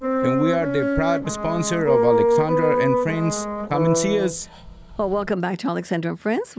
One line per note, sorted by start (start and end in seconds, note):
0.00 0.59 C4
0.59 1.21 C#4
1.24 1.84 G#3
1.84 2.46 A#3
2.46 3.06 B3
3.06 3.68 G#3
3.69 4.31 E3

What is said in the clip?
and we are the proud sponsor of Alexandra and Friends. Come and see us. Well, welcome back to Alexandra and Friends.